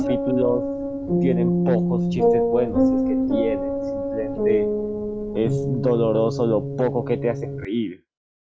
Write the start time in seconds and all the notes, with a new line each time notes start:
0.00 C#4
1.08 F3
2.19 A#3
2.74 C4
3.30 C#4
4.36 G#3
5.44 C#3